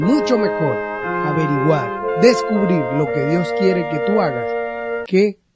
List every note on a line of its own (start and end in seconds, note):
0.00 1.00 G#3
0.00 1.01 D#4
0.00 2.01 G#4
0.00 2.03 C5
1.01 1.52 F3
1.01 2.54 F4
1.52 2.00 G3
2.00 3.01 A3
2.00 3.03 C5
2.07 5.06 F5
2.54 3.04 D#4
3.02 5.06 A#3
3.02 5.06 A#4
3.02 5.06 D5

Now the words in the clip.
mucho mejor averiguar, descubrir lo que Dios quiere que tú hagas que